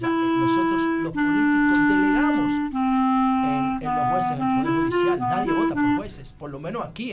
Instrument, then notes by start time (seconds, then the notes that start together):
clarinet
0.00 E4
1.14 D4
2.71 C4
3.82 B3
4.37 C4
4.63 E4
4.89 F4
5.17 B3
5.45 E4
5.72 D4